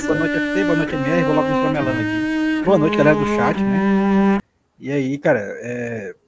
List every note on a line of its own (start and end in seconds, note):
0.00 0.88 D4
0.91 1.75 C4
1.75 2.64 D#4
2.66 3.54 G#3
3.55 4.40 G3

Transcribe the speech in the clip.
Boa noite, FT, boa noite, MR. Vou logo entremelando aqui. Boa noite, galera do chat, né? E aí, cara, é...